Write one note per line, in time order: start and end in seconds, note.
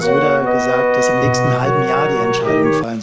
0.00 0.41 A#3
0.00 2.42 F#4
0.00 0.42 C#5
0.00 0.41 F#5
0.41 1.22 B3
0.41 1.63 B4
0.41 1.63 D#5
1.24 1.62 B2
1.62 2.43 F#3
1.62 2.84 A#4
1.62 2.44 C#5
2.42 2.84 D#3
2.42 2.83 G4
2.42 2.63 D#5
2.63 2.84 C#5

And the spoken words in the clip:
Söder, gesagt, dass im nächsten halben Jahr die Entscheidungen fallen